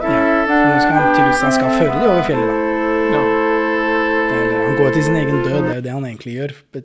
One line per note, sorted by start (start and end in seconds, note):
0.00 0.46 C#4
0.00 0.46 E4
0.00 0.93 A4
0.00 0.46 E5
0.46 0.92 D4
0.46 1.38 D4
0.46 0.91 F#5
0.91 1.39 B3
0.91 1.62 G4
0.91 1.37 G5
1.39 1.85 C4
1.39 1.84 C4
1.39 2.32 E5
1.62 1.84 A4
1.84 2.31 G#3
1.84 2.30 B3
1.84 2.30 B4
2.31 5.51 A3
2.31 5.29 E4
2.31 5.73 A4
2.31 5.73 C5
5.29 5.51 F4
5.51 5.73 F3
5.51 5.73 D#4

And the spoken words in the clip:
Ja, for nå skal han tydeligvis han skal føre de over fjellet, da. Ja. Eller han går til sin egen død, det er jo det han egentlig gjør.